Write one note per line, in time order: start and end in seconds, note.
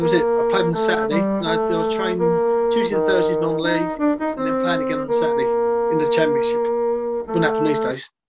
0.00 0.72 A#3
0.72 1.08 A3
1.09 1.43 G3
1.43 2.16 A3
2.18 2.89 A#3
2.89 3.62 D#3
3.62 3.98 D#4
3.98 4.16 D4
4.19 4.36 D#4
4.36 5.07 C4
5.07 7.24 A#3
7.27 7.92 A3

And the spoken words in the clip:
was it. I played on the Saturday. And I, I was training Tuesday and Thursdays non-league, and then playing again on Saturday in the Championship. Wouldn't happen these days.